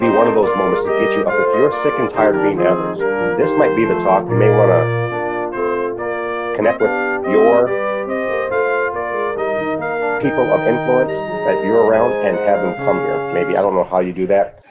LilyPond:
<<
  \new Staff \with { instrumentName = "trumpet" } { \time 4/4 \tempo 4 = 141 c''4 d''4 dis''4 f''8 dis''8 | d''4 c''8 ais'8 gis'4 ais'4 | c''2 d''2~ | d''4 c''4 d''4. dis''8 |
f''4 dis''4 d''4 dis''4 | f''4 d''4 dis''4 f''4 | g''2 ais''2 | gis''4 fis''8 f''2~ f''8 | }
  \new Staff \with { instrumentName = "horn" } { \time 4/4 g'8 a'8 ais'2 c''4 | ais'8 gis'8 g'4 f'8 dis'8 d'4 | g'4 f'2.~ | f'1 |
g'2 b'4 c''4~ | c''4 ais'2.~ | ais'2~ ais'8 gis'8 ais'4 | c''2 gis'2 | }
  \new Staff \with { instrumentName = "trombone" } { \time 4/4 dis'4 f'4 g'4 f'4~ | f'4 dis'8 d'8 c'4 ais4~ | ais4 a4 ais2 | d'4 c'4 ais4. c'8 |
d'4 c'4 g'2 | f'2 dis'4. d'8 | dis'1~ | dis'2 cis'2 | }
  \new Staff \with { instrumentName = "tuba" } { \time 4/4 c'4 ais8 gis8 g4 a4 | ais4 dis4 f4 g8 f8 | dis4 f4 ais,2 | ais4 a4 ais2 |
b4 c'4 g4 c'8 ais8 | a4 ais8 gis8 g8 dis8 ais4 | dis2 g8 fis8 g4 | gis2 cis2 | }
>>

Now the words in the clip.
be one of those moments to get you up. If you're sick and tired of being average, this might be the talk. You may want to connect with your people of influence that you're around and have them come here. Maybe I don't know how you do that.